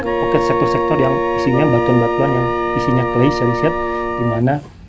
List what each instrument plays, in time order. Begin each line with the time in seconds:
0.00 tuba A#3, viola F4, saxophone C#5, trumpet A#5
1.52 saxophone D5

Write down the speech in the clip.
pocket sektor-sektor yang isinya batuan-batuan yang isinya clay sericet di mana